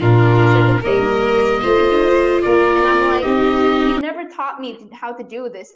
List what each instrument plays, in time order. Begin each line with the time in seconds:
0.00 tuba A#2, viola D4, violin F4, oboe A#4
0.80 tuba G3, viola A#3, violin A#4, oboe D#5
1.62 tuba A3, viola F4, violin C5
2.42 tuba A#3, violin A#4, oboe D5
3.20 tuba C4, viola D#4, violin G4, oboe D#5